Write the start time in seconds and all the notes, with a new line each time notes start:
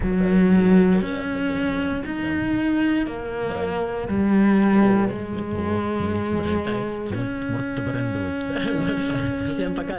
0.02 F#3
1.01 C#4
2.05 D#4
3.06 A#3
4.08 G3
5.08 G#3
7.14 C#4